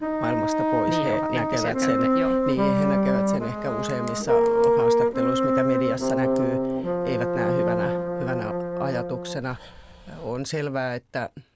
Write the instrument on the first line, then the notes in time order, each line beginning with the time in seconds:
bassoon
0.00 D#4
1.72 C4
2.56 G3
3.39 G#3
4.26 A#3
5.13 C4
5.98 C3
6.82 F3